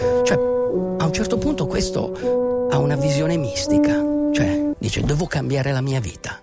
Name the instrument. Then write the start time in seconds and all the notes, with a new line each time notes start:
tuba
0.00 B3
0.72 F#3
2.21 B3
2.95 C#4
3.66 D4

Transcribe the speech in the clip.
Cioè, a un certo punto questo ha una visione mistica. Cioè, dice: Devo cambiare la mia vita.